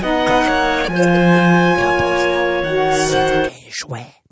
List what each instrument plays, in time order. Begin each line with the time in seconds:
0.00 cello B3, saxophone D#4, clarinet D#5, violin F#5
0.45 cello A#3, clarinet C#5
0.87 cello F3, saxophone F4, clarinet C5, violin G#5
1.76 cello A#3, clarinet C#5
2.62 cello D#3, saxophone F#4, violin F#5
3.08 clarinet C5